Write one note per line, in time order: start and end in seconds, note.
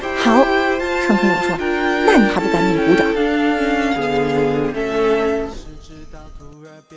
0.00 0.80 E4
0.00 0.79 G4
0.00 1.58 C5
0.00 0.79 G5
0.79 2.37 F4
0.79 1.58 F4
0.79 1.58 A5
1.58 2.37 D4
1.58 2.37 A#4
1.58 2.37 G5
2.37 3.14 C#4
2.37 3.16 E4
2.37 3.95 A4
2.37 2.76 A5
2.76 3.15 G5
3.14 3.93 D4
3.14 3.56 D4
3.14 4.73 F5
3.56 3.96 C#4
3.95 4.73 D3
3.95 4.73 B3
3.95 4.74 G#4
4.73 5.52 A3
4.73 5.52 C#4
4.73 5.53 A4
4.73 5.52 E5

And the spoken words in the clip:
：“好。”乘客又说：“那你还不赶紧鼓掌？”